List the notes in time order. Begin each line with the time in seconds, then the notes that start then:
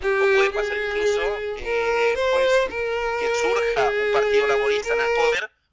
0.02 G4
0.52 G#4
1.64 A#4
2.15 C5
2.69 A#4
3.75 G#4
4.84 A#4